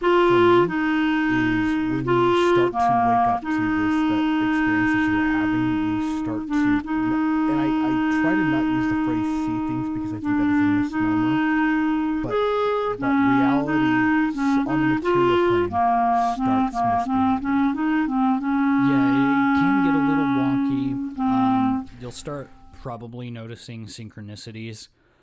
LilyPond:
\new Staff \with { instrumentName = "clarinet" } { \time 4/4 \tempo 4 = 88 f'4 dis'2 f'4 | ais4 dis'2.~ | dis'4. d'8 dis'2~ | dis'2. d'4 |
dis'2 gis'4 cis'4 | dis'4 cis'8 dis'8 f'4 ais4 | c'8 ais8 c'8 cis'8 dis'8 c'8 cis'4~ | cis'2. c'4 | }